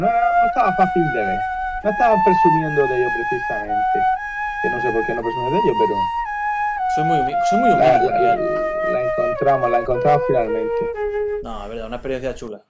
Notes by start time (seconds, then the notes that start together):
0.00 F5
0.51 F#5
1.82 G#5
2.08 A5
2.60 G#5
3.66 F#5
4.15 G#5
5.22 A#5
6.25 G#5
6.77 F#5
7.30 F5
7.81 F#5
8.09 F5
8.35 D#5
9.35 C#5
9.92 B4
10.45 A#4
10.94 G#4